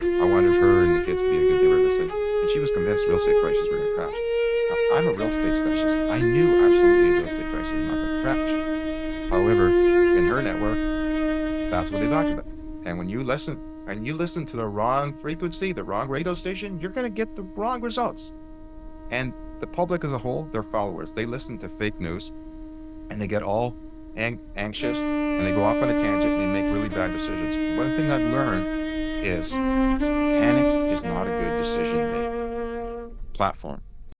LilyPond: \new Staff \with { instrumentName = "viola" } { \time 4/4 \tempo 4 = 58 f'4 fis'4 gis'2 | ais'4 dis'4 f'4 dis'4~ | dis'4 f'4 dis'4. d'8 | dis'1~ |
dis'1~ | dis'1 | d'2 dis'2~ | dis'8 c'8 d'4 ais2 | }